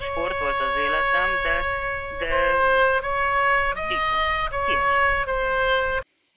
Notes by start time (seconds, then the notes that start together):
0.00 C#5
2.30 C5
3.02 C#5
3.75 D#5
4.51 C#5
5.26 C5